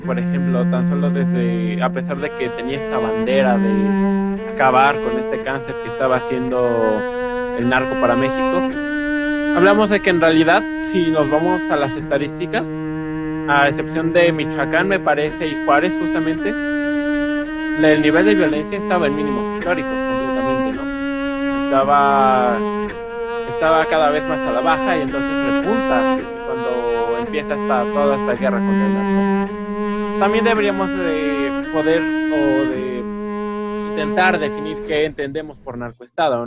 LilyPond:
\new Staff \with { instrumentName = "cello" } { \time 4/4 \tempo 4 = 55 f2 ais8 a8 g4 | a4 ais4 b4 c'4 | d'4 dis'2 dis4~ | dis2 dis'4 d'4 |
dis'4 gis4 c'4 cis'4 | gis4 ais4 c'4 cis'8 c'8 | ais4 gis4 g4 gis4 | cis'4 dis'4 gis2 | }